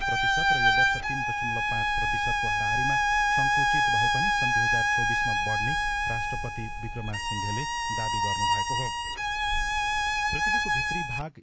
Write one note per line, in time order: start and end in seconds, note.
0.00 1.02 G5
1.02 7.12 G#5
7.12 9.16 A#5
9.17 11.20 G#5